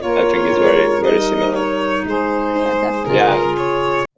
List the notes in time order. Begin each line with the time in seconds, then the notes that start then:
0.00 A#3 F4 A#4 C#5
0.56 G#3
1.00 G3 D#4 D#5
1.54 C#5
2.04 G#3 G#4 C5
3.04 C#3 F4 A#4
3.57 C#5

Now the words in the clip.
I think it's very very similar. Yeah, definitely. Yeah.